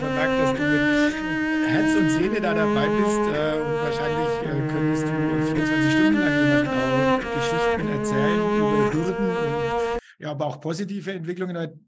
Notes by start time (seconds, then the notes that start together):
0.00 C4
0.58 D4
1.11 D#4
2.23 G#3
3.35 A#3
4.44 D#3
5.58 D#4
6.13 D4
6.65 C4
7.22 A#3
7.81 G#3
8.92 A#3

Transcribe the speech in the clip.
Man merkt, dass du mit Herz und Seele da dabei bist äh, und wahrscheinlich äh, könntest du 24 Stunden lang jemanden auch Geschichten erzählen über Hürden und ja, aber auch positive Entwicklungen.